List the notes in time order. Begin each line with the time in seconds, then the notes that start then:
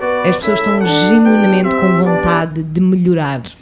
0.00 B3 F#4 B4 D5
0.41 C#4 E4 A4 E5
0.80 D4 F#5
1.23 B3 G4 G5
1.63 C4 E5
2.03 B3 D4 D5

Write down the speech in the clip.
as pessoas estão genuinamente com vontade de melhorar.